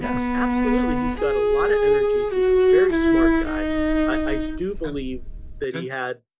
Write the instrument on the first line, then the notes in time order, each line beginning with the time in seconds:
viola
0.00 B3
1.17 G#4
2.31 F#4
2.90 E4
3.45 D#4